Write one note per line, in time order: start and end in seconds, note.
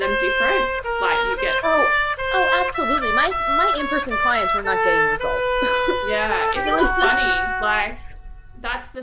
0.00 0.82 C5
0.84 1.37 A#4
1.37 1.62 C5
1.62 2.16 D5
2.17 2.72 C5
2.73 3.00 E5
3.00 3.28 D5
3.30 3.77 E5
3.77 4.04 C#5
4.10 4.33 D5
4.33 4.60 E5
4.64 5.18 A4
5.19 6.28 B4
6.29 6.55 A4
6.55 6.81 G4
6.81 7.90 F#4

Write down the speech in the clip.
them different? Like you get oh oh absolutely. My my in person clients were not getting results. yeah, isn't it, just, funny? Like that's the